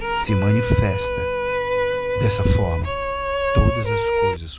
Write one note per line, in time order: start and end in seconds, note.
0.00 0.26 A#4
0.27 2.83 B4
2.84 3.84 C#5
3.84 4.36 A#4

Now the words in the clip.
se manifesta. Dessa forma, todas as coisas